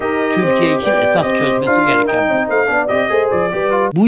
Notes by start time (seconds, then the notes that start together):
0.00 D#4 G4 A#4 D#5
0.40 C4 C5
0.82 B3 D5 G5
1.21 C4 C5 D#5
1.66 D4 F4 F5
1.86 A#4
2.06 D#4 G5
2.26 C4 D#5
2.47 A3 C5 F5
2.66 B3 D4 D5
2.87 C4 G4 D#5
3.09 A3 G#4 C5
3.30 F3 D5
3.51 G3 G4 B4
3.71 F4